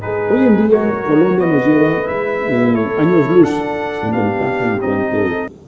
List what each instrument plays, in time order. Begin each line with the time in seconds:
0.00 tuba G#3, trombone D#4, horn G#4, trumpet B4
0.71 tuba F#3, trombone F#4, horn A#4, trumpet C#5
1.38 tuba B3, horn B4, trumpet D#5
1.74 tuba A3
2.04 tuba G#3, trombone E4, trumpet E5
2.73 tuba A3, horn A4, trumpet C#5
3.41 trombone D4, tuba D4, trumpet F#5
4.10 tuba B3, horn G4, trumpet F5
4.81 tuba C4, trombone D#4, trumpet D#5
5.14 horn A4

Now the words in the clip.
hoy en día Colombia nos lleva uh, años luz en ventaja en cuanto